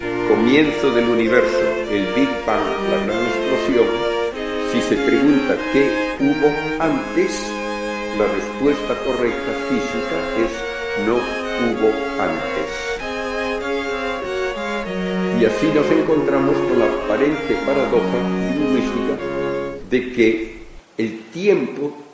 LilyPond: <<
  \new Staff \with { instrumentName = "violin" } { \time 4/4 \tempo 4 = 97 ais'4 d''4 c''4 d''4 | dis''4 f''8 dis''8 d''4 dis''4 | f''8 g''8 gis''4 g''4 gis''4~ | gis''2 dis''4 f''4~ |
f''4 fis''4 gis''8 fis''8 f''4~ | f''8 fis''8 gis''4 f''4 fis''8 f''8 | dis''2 cis''2 | f''4 dis''2 cis''4 | }
  \new Staff \with { instrumentName = "violin" } { \time 4/4 f'4 ais'4 c''4 ais'4~ | ais'4 c''4 ais'4 gis'4~ | gis'4 c''4 ais'4 c''4~ | c''2. cis''4~ |
cis''2 dis''4 cis''4~ | cis''4 dis''4 cis''2~ | cis''4 c''4 gis'2 | ais'2 gis'8 fis'8 f'4 | }
  \new Staff \with { instrumentName = "viola" } { \time 4/4 d'4 f'2. | g'4 f'2 dis'4 | cis'8 c'8 dis'2.~ | dis'2 gis'2~ |
gis'4 ais'4 gis'2 | ais'4 gis'2 fis'8 gis'8 | ais'4 gis'8 fis'8 f'4. dis'8 | cis'2 c'4 gis4 | }
  \new Staff \with { instrumentName = "cello" } { \time 4/4 ais,4 ais4 a4 ais4 | a8 g8 a4 ais4 c'4 | cis'4 dis'4 dis4 gis4~ | gis2. cis'4 |
c'4 ais4 c'4 cis'4 | c'8 ais8 c'4 cis'8 c'8 ais8 gis8 | fis4 gis4 cis4 cis'8 c'8 | ais8 gis8 fis4 gis4 cis4 | }
>>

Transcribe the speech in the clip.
comienzo del universo, el Big Bang, la gran explosión, si se pregunta qué hubo antes, la respuesta correcta física es no hubo antes. Y así nos encontramos con la aparente paradoja lingüística de que el tiempo